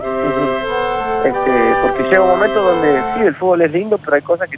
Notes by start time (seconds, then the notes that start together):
0.00 C4 G4 C5 E5
0.61 B3 A4
0.68 F#5
0.97 A3
1.28 B3 G4 D5 G5
1.93 C4 C5 E5
2.59 B3 A4 F#5
2.93 A3